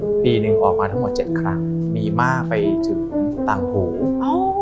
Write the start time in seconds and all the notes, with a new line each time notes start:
0.00 G#3
0.44 A3
0.92 B3
1.25 E3
2.62 E4
3.11 D4
3.37 C4
3.55 B3
4.00 C4